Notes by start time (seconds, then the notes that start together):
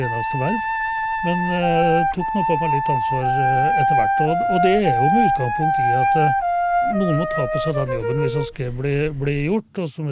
0.00 A5
1.61 G5
2.18 A5
3.21 G5
4.26 F5
4.83 G5
5.36 G#5
5.61 G5
6.41 F5
6.92 D#5
7.72 D5
7.86 C5
8.00 A#4